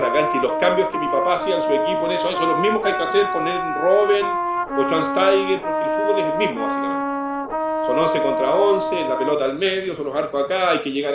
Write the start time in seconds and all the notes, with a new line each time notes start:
0.00 F4
0.46 D#4
0.92 F4
1.38 D#4
2.32 F4
2.82 F#4
4.20 F4
4.67 C#4
5.62 D#4
6.54 C#4
7.50 D#4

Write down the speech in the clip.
la cancha y los cambios que mi papá hacía en su equipo en eso, son los mismos que hay que hacer con el Robben o Steiger, porque el fútbol es el mismo básicamente. Son 11 contra 11, la pelota al medio, son los arcos acá, hay que llegar